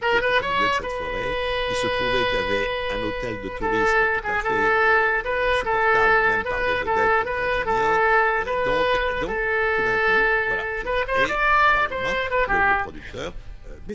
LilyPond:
\new Staff \with { instrumentName = "oboe" } { \time 4/4 \tempo 4 = 149 ais'8 b'8 cis''4 b'2~ | b'1~ | b'4 a'4. gis'8 a'4~ | a'4 b'4 a'2 |
b'4 a'4 b'4 a'4~ | a'4 b'2 a'4~ | a'2. b'8 c''8 | d''4. c''4 b'8 g'4 | }